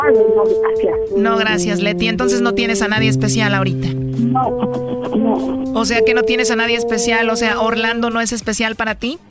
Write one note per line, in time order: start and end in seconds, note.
0.01 1.09 A3
1.09 1.46 G3
1.48 2.19 F3
2.19 2.93 G3
2.96 4.44 C3
4.46 5.18 B3
5.18 5.92 C4
5.94 6.67 A3
6.67 8.15 A#3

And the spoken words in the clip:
No, gracias. No, gracias, Leti. Entonces no tienes a nadie especial ahorita. No, no. O sea que no tienes a nadie especial. O sea, Orlando no es especial para ti.